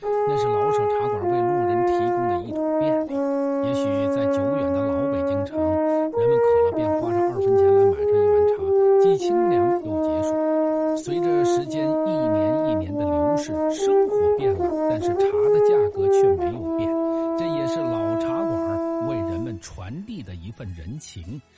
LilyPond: \new Staff \with { instrumentName = "horn" } { \time 4/4 \tempo 4 = 98 gis'2 f'2 | dis'4 cis'2.~ | cis'4 dis'4 ais'4 dis'8 f'8 | g'4 gis'4 g'4 f'4 |
dis'2 f'4 dis'4~ | dis'4 d'4 dis'8 g'8 gis'8 g'16 f'16 | dis'8 f'16 g'16 gis'4 g'8. f'16 e'4~ | e'1 | }